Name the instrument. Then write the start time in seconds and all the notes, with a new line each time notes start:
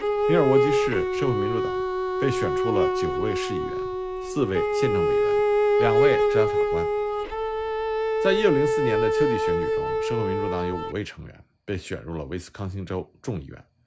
violin
0.00 G#4
0.93 F#4
4.52 G#4
7.29 A4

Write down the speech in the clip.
米尔沃基市社会民主党被选出了九位市议员、四位宪政委员、两位治安法官。在一九零四年的秋季选举中，社会民主党有五位成员被选入了威斯康星州众议院，